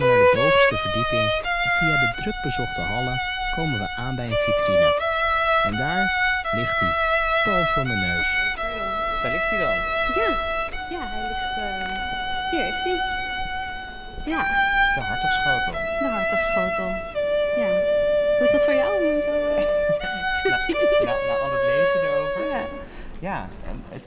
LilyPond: \new Staff \with { instrumentName = "violin" } { \time 4/4 \tempo 4 = 84 b'8 cis''8 dis''4 f''4 fis''4~ | fis''2 d''4 e''4 | fis''4 e''2 fis''4 | e''2. fis''4~ |
fis''1 | g''4 fis''4 e''2 | d''1 | fis''4 d''8 cis''2~ cis''8 | }